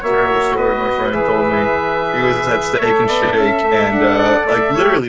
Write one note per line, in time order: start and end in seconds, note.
0.00 0.55 A#3
0.00 1.10 F#4
0.00 0.56 C#5
0.00 0.56 E5
0.55 1.11 B3
0.55 2.77 B4
0.55 1.11 D#5
1.10 2.79 E3
1.10 2.77 G#4
1.10 3.89 E5
2.77 3.07 A3
2.77 4.74 A4
2.77 3.05 C#5
3.06 3.33 B3
3.06 3.34 D5
3.33 3.61 C#4
3.33 4.17 E5
3.62 3.90 A3
3.90 4.44 D4
3.90 4.46 F#5
4.17 4.73 D5
4.44 4.99 A3
4.44 4.99 E5
4.74 4.99 G4
4.74 4.99 C#5